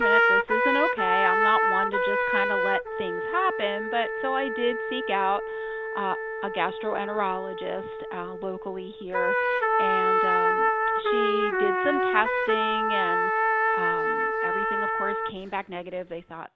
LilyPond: \new Staff \with { instrumentName = "trumpet" } { \time 4/4 \tempo 4 = 125 ais'4 b'4 a'2 | b'2 a'2~ | a'1~ | a'1~ |
a'2. b'4 | a'2. gis'4 | fis'4. b'8 a'2~ | a'1 | }